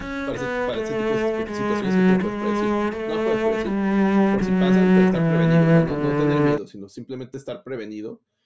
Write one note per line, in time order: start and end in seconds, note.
0.00 0.34 C#4
0.36 0.73 B3
0.73 1.46 A3
1.47 1.83 G#3
1.83 2.20 F#3
2.21 2.92 G#3
2.92 3.65 A3
3.65 4.38 G3
4.41 5.14 F#3
5.14 5.87 E3
5.88 6.58 D3